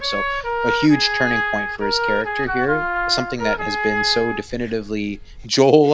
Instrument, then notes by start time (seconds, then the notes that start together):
oboe
0.00 C#5
0.43 A#4
0.89 G#4
1.80 A#4
2.24 G#4
2.46 F#4
2.66 F4
3.38 A#4
3.57 G#4